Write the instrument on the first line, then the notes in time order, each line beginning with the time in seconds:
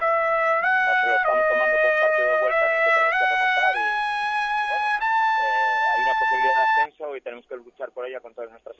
trumpet
0.00 E5
0.62 F#5
1.24 D#5
2.49 E5
3.11 F#5
3.74 G#5
5.00 A5